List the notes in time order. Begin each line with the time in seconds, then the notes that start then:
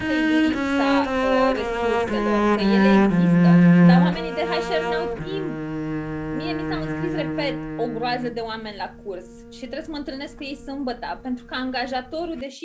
0.00 D#4
0.54 C#4
1.04 C4
1.56 A#3
2.09 G#3
2.59 G3
3.09 F3
4.13 A#3
5.19 D#3
8.29 A#3